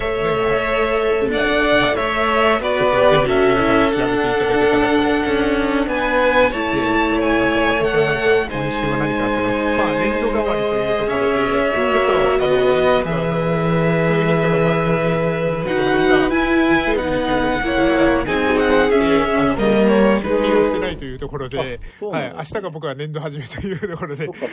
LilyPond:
<<
  \new Staff \with { instrumentName = "violin" } { \time 4/4 \tempo 4 = 92 e''2 fis''4 e''4 | d''4 e''4 fis''2~ | fis''4 gis''4 a''4 gis''4 | fis''4 gis''2. |
dis''4 e''2 dis''4 | e''1 | fis''4 gis''4 fis''2 | gis''8 fis''8 e''4 dis''8 cis''8 b'4 | }
  \new Staff \with { instrumentName = "violin" } { \time 4/4 cis''2 d''4 cis''4 | b'4 a'2.~ | a'4 b'4 cis''2~ | cis''4 c''2.~ |
c''4 cis''2 b'4~ | b'1~ | b'2. cis''4 | gis'2 ais'4 gis'4 | }
  \new Staff \with { instrumentName = "viola" } { \time 4/4 a'1 | fis'8 g'8 fis'8 e'8 d'2~ | d'2 e'2 | a'4 dis'2. |
gis'2 fis'2 | gis'1 | fis'4 e'4 dis'4 e'4 | dis'4 cis'4 ais4 dis'4 | }
  \new Staff \with { instrumentName = "cello" } { \time 4/4 a2 d'4 a4 | b4 cis'4 d'2 | cis'4 b4 a2~ | a4 gis2.~ |
gis4 cis'4 ais4 b4 | e1 | dis'4 e'4 b4 ais4 | c'4 cis'4 g4 gis4 | }
>>